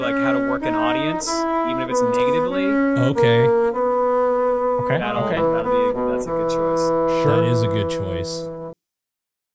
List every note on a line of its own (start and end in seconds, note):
0.00 0.59 C#4
0.61 1.23 D#4
1.26 1.88 E4
1.89 2.49 B3
2.49 3.11 C#4
3.14 3.72 A#3
3.72 4.97 B3
5.01 5.32 G#3
5.34 5.62 E3
5.62 5.93 B3
5.93 6.24 B2
6.24 8.73 E3